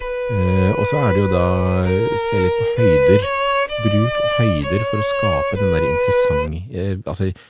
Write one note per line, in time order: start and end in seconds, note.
0.00 1.83 B4
1.84 2.76 A#4
2.76 3.21 B4
3.21 3.68 C#5
3.68 4.61 D5
4.62 5.55 C#5
5.55 6.47 B4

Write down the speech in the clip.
Eh, og så er det jo da se litt på høyder. Bruk høyder for å skape den der interessant eh, Altså